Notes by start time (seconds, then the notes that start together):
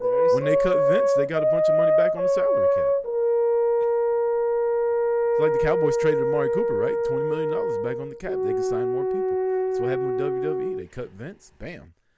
0.00 B4
0.40 C#5
1.32 D#5
2.16 C#5
3.04 A#4
8.24 F#4